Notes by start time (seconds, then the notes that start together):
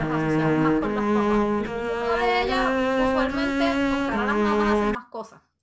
0.00 D#3
0.82 G#3
1.66 A#3
2.48 C4
3.30 C#4
4.12 G#3